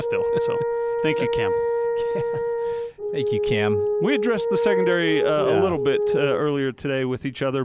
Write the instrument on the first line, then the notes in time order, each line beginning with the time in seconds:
horn
0.00 A#4
2.98 G#4
4.33 A#4
4.99 G#4
5.35 G4
5.73 G#4